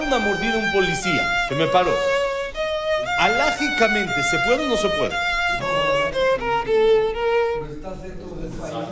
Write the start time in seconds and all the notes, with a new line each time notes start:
0.00 G5
1.02 F5
1.49 C#5
2.54 D#5
3.05 F5
3.56 F#5
4.07 F5
4.57 D#5
5.10 F5
5.60 C#5
6.12 C5
6.39 A#4
6.66 A4
7.13 A#4